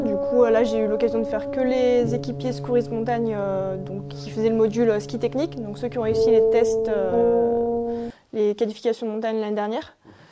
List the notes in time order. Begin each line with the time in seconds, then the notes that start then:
0.00 C#4
2.03 C#3
6.11 A3
7.10 A#3